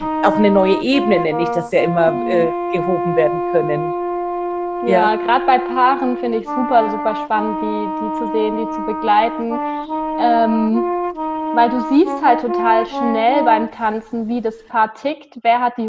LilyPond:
\new Staff \with { instrumentName = "saxophone" } { \time 4/4 \tempo 4 = 140 dis'2 f'4 ais4 | f'1~ | f'1~ | f'2. d'4~ |
d'4 dis'2.~ | dis'2 d'4 dis'4~ | dis'4 f'4 dis'2 | cis'8 dis'8 f'4 cis'4 dis'4 | }